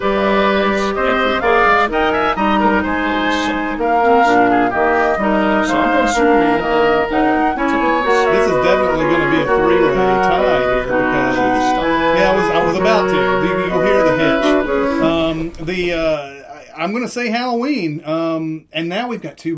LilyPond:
<<
  \new Staff \with { instrumentName = "flute" } { \time 4/4 \tempo 4 = 127 d''2 dis''4 f''4 | g''8 gis''8 ais''4 gis''2 | f''2 dis''2 | f''2 dis''4 fis''4 |
gis''4 fis''8 e''8 dis''4 cis''4~ | cis''4 fis''4 dis''4 b'4 | fis''4 gis''2 cis''4~ | cis''4 dis''4 e''4 cis''4 | }
  \new Staff \with { instrumentName = "oboe" } { \time 4/4 b'2 c''4 d''4 | dis''8 e''8 dis''8 ais'8 c''2 | ais'4. gis'8 g'4 ais'4 | c''4 ais'2. |
cis''2 b'8. ais'16 gis'4 | fis'8 b'8 ais'4 b'4 fis'4 | b'2. ais'4~ | ais'4 b'2. | }
  \new Staff \with { instrumentName = "clarinet" } { \time 4/4 g'2. gis'4 | ais'4 dis'2.~ | dis'8 c'8 d'4 ais4 dis'4~ | dis'4 d'4 ais4 dis'4 |
e'4 fis'2 f'4 | fis'2. dis'4~ | dis'4 e'4 gis'4 fis'4~ | fis'4. e'16 dis'16 e'8 fis'8 gis'8 e'8 | }
  \new Staff \with { instrumentName = "bassoon" } { \time 4/4 g2 c'4 ais8 gis8 | dis'4 g4 gis2 | ais4 ais,4 dis4 g4 | gis4 ais4 dis4 dis'4 |
cis'8 b8 ais4 b4. cis'16 b16 | ais4 fis4 b4 b,4~ | b,4 e2 fis4~ | fis4 b4 cis'8 d'8 cis'4 | }
>>